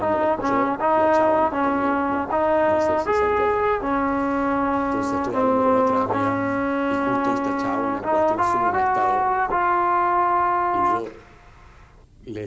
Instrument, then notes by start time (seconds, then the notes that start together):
trombone
0.00 D#4
0.40 C#4
0.80 D#4
1.52 C#4
2.31 D#4
3.06 G#4
3.81 C#4
5.32 C4
6.12 C#4
8.03 D#4
8.37 F4
8.73 F#4
9.51 F4